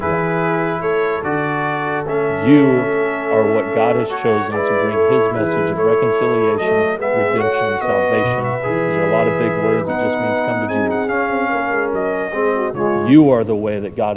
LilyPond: <<
  \new Staff \with { instrumentName = "trumpet" } { \time 4/4 \tempo 4 = 146 b'2 cis''4 d''4~ | d''4 e''2.~ | e''2 cis''4 d''4 | cis''4 b'4 cis''2 |
dis''4 e''4 fis''4 dis''4~ | dis''8 e''2.~ e''8 | fis''2 gis''8 fis''8 f''4~ | f''4 dis''2 cis''4 | }
  \new Staff \with { instrumentName = "horn" } { \time 4/4 gis'2 a'2~ | a'1~ | a'2. b'4 | a'4 gis'4 a'2~ |
a'4 gis'4 cis''4 b'4~ | b'1~ | b'2 gis'2 | ais'2 gis'8 fis'8 f'4 | }
  \new Staff \with { instrumentName = "trombone" } { \time 4/4 e'2. fis'4~ | fis'4 cis'2.~ | cis'2 fis'4 e'4~ | e'1 |
a4 b4 fis'2~ | fis'4 gis'2. | dis'2. cis'4~ | cis'2 c'4 gis4 | }
  \new Staff \with { instrumentName = "tuba" } { \time 4/4 e2 a4 d4~ | d4 a2.~ | a2. gis4 | a4 e4 a2 |
fis4 gis4 a4 b4 | b,4 e2. | b2 c'4 cis'8 c'8 | ais8 gis8 fis4 gis4 cis4 | }
>>